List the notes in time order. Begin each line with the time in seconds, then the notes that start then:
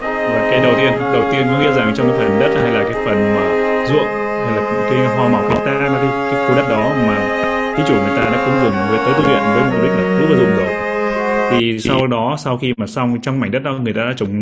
0.00 C4 D#4 G#4 D#5
0.97 C#4 F5
1.46 C4
1.95 A#3 G4 D#5
2.92 C4 D#4 G#4
3.87 G#3 G#4 C5
5.82 C#4 C#5 F5
6.77 C4 D#5
7.73 C#4 C#5 F5
8.23 C4
8.72 A#3 C#4 F#5
9.22 G#3 F5
9.69 F#3 A#4 D#5
10.65 G#3 G#4 C5
11.14 F#4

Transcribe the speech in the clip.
và cái đầu tiên đầu tiên có nghĩa rằng trong cái phần đất hay là cái phần mà ruộng hay là cái hoa màu canh tác nó cái cái khu đất đó mà thí chủ người ta đã cúng dường với tới tu luyện với mục đích là tứ vật dụng rồi. Thì sau đó sau khi mà xong trong mảnh đất đó người ta đã trồng